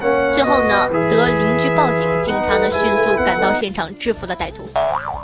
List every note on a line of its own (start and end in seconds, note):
0.00 0.44 A#3
0.00 0.45 C#4
0.00 0.46 C#5
0.00 0.42 F#5
0.42 0.89 B3
0.42 0.90 F#4
0.42 3.36 B4
0.42 0.88 D#5
0.89 2.24 E3
0.89 2.27 G#4
0.89 2.27 E5
2.27 2.48 B3
2.27 2.71 D#4
2.27 2.72 F#5
2.48 2.71 A3
2.71 2.95 G#3
2.71 3.38 E4
2.71 3.17 G#5
2.95 3.17 A3
3.17 3.61 B3
3.17 3.61 F#5
3.36 3.61 D#4
3.36 3.58 A4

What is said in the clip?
最后呢，得邻居报警，警察呢迅速赶到现场制服了歹徒。